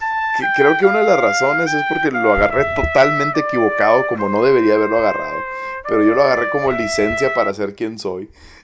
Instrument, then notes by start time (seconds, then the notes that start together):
trumpet
0.00 A5
0.42 G5
0.82 F5
1.66 G5
2.13 F5
2.50 E5
3.34 D5
4.18 C5
5.84 D5
6.67 E5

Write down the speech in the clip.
que, creo que una de las razones es porque lo agarré totalmente equivocado, como no debería haberlo agarrado. Pero yo lo agarré como licencia para ser quien soy.